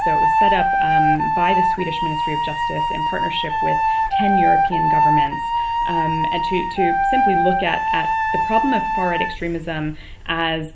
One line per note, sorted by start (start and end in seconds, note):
0.00 0.57 A5
0.57 1.16 G5
1.18 1.77 A5
1.77 3.49 A#5
3.49 4.08 A5
4.10 4.69 G5
4.70 5.29 A5
5.29 6.75 A#5
6.75 7.63 G5
7.63 9.39 A5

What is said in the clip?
So it was set up um, by the Swedish Ministry of Justice in partnership with 10 European governments um, and to, to simply look at, at the problem of far right extremism as